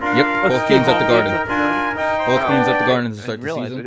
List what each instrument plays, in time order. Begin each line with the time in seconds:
0.00 double bass D4, trombone F4, trumpet A#4 F5
0.49 double bass D#4, trombone D#4, trumpet G5
1.48 double bass D4, trombone F4, trumpet G#5
1.94 trombone D#4, double bass D#4, trumpet G5
2.18 trumpet C5
2.44 double bass B3, trombone D4, trumpet D5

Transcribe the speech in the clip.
Yep, Let's both games at home the Garden. At the Garden. Both Oh, games at the shit. Garden to I start the season.